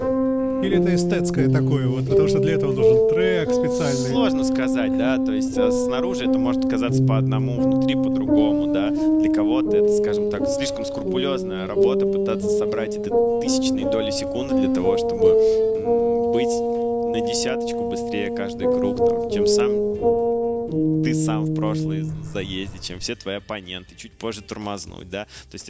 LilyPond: \new Staff \with { instrumentName = "tuba" } { \time 4/4 \tempo 4 = 87 c'4 f4 c4 g4 | a4 b4 c'2 | b4 c'4 c4 c'4 | d'4 dis'4 gis4 cis'4 |
fis4 g4 gis4 ais8 c'8 | cis'4 c'8 ais8 a4 ais4~ | ais2. b8 ais8 | gis4 ais4 dis2 | }